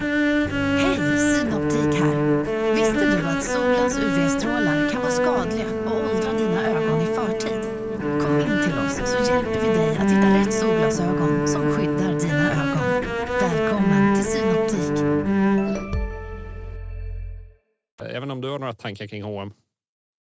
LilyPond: \new Staff \with { instrumentName = "cello" } { \time 4/4 \tempo 4 = 122 d'4 cis'4 d'4 d4~ | d4 a4 d'8 cis'8 b4 | cis'4 d'4 b4 a4~ | a1~ |
a16 d4 d'8 cis'8 b4 a8.~ | a16 g4 a4 d4.~ d16~ | d4 d'8 cis'8 b8 ais8 b8 a8 | g4 a4 d4 g4 | }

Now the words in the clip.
Hej, Synoptik här. Visste du att solens UV-strålar kan vara skadliga och åldra dina ögon i förtid? Kom in till oss så hjälper vi dig att hitta rätt solglasögon som skyddar dina ögon. Välkommen till Synoptik. Även om du har några tankar kring H&M?